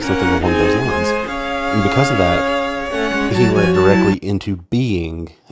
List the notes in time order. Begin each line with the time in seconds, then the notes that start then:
0.00 A#3 C#4 A#4 F#5
0.40 C4 D#4 G#4 G#5
0.83 G#3 G#4 C5
1.26 C#4 C#5 F5
2.90 A3 C#4 F#5
3.12 G#3
3.32 F#3 F#4 A5
3.55 F3 G#5
3.74 F#3 A5
3.91 E4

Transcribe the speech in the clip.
something along those lines. And because of that, he led directly into being